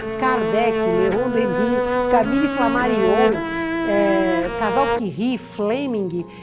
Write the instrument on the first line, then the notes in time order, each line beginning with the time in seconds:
cello
0.00 A3
1.14 B3
2.24 C#4
2.81 A3
3.32 E4
4.45 A#3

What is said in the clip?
Kardec, Leon Denis, Camille Flammarion, é, Casal Curie, Fleming.